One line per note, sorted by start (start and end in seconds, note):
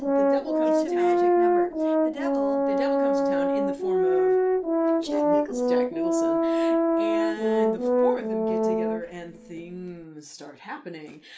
0.00 0.42 C#4
0.44 0.86 D#4
0.86 1.70 F4
1.71 2.12 D#4
2.12 3.79 C#4
3.79 4.62 F#4
4.62 5.04 E4
5.07 5.49 D4
5.50 5.91 B3
5.91 7.37 E4
7.37 7.77 A3
7.77 8.19 B3
8.19 9.03 A3